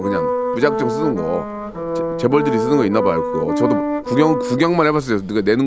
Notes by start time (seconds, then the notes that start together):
0.00 B3
0.59 A3
1.13 G#3
1.73 E3
2.29 A3
2.90 B3
3.45 D4
4.03 B3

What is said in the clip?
그냥 무작정 쓰는 거. 재- 재벌들이 쓰는 거 있나 봐요. 그거. 저도 구경 구경만 해봤어요. 누가 내는